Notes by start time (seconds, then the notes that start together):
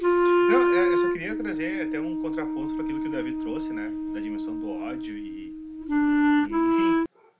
0.00 F4
1.17 D#4
5.88 D4
6.49 E4